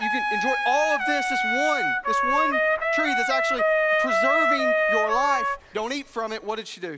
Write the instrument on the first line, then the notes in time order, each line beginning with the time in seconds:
trumpet
0.00 G#5
0.99 F#5
2.03 C#5
2.51 D#5
2.80 E5
3.05 F#5
3.30 E5
3.57 D#5
4.08 E5
4.57 D#5
5.08 C#5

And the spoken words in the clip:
You can enjoy all of this, this one, this one tree that's actually preserving your life. Don't eat from it. What did she do?